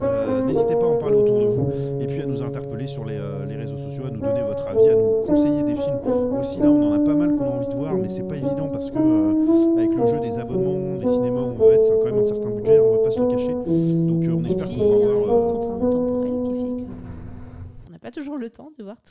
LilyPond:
\new Staff \with { instrumentName = "tuba" } { \time 4/4 \tempo 4 = 114 cis'8 c'8 ais4 gis4 cis4~ | cis1 | cis'4 a4 d'4 cis'8 b8 | cis'8 d'4. cis'4 fis4 |
cis'4 dis'4 e'4 ais4 | fis4 b4 a4 gis4 | a4 b4 e4. fis8 | gis4 ais4 b2 | }